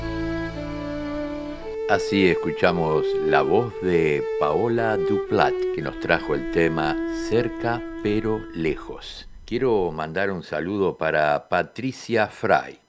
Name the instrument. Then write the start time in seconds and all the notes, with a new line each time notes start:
viola
0.00 E4
0.54 D4
1.61 A4
2.64 G4
3.70 A4
4.77 G4
5.27 F#4
5.79 E4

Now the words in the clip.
Así escuchamos la voz de Paola Duplat, que nos trajo el tema Cerca pero lejos. Quiero mandar un saludo para Patricia Fry.